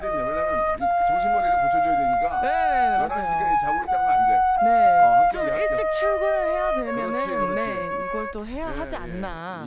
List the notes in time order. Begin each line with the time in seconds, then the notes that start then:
0.00 D#5
0.79 F5
2.30 F#5
3.08 G#5
3.85 F#5
4.57 F5
5.34 D#5
6.85 C#5